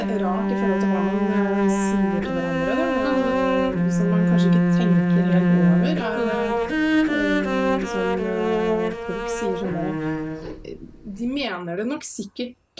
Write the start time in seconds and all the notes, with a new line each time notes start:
0.00 G3
2.24 C4
3.74 F3
5.98 A#3
6.69 D#4
7.07 D4
7.44 C4
7.82 A#3
8.18 A3
8.91 A#3
9.69 D#3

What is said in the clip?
rart i forhold til hva man uh, sier til hverandre, da, Mm. uh, som man kanskje ikke tenker helt over, er Mm. eh, sånn Folk sier sånn derre De mener det nok sikkert